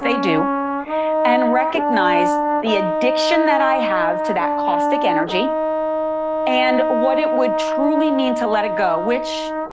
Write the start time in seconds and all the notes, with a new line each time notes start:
0.00 C#4
0.87 D#4
1.76 D4
2.66 D#4
4.39 D4
5.28 D#4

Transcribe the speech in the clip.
they do, and recognize the addiction that I have to that caustic energy, and what it would truly mean to let it go, which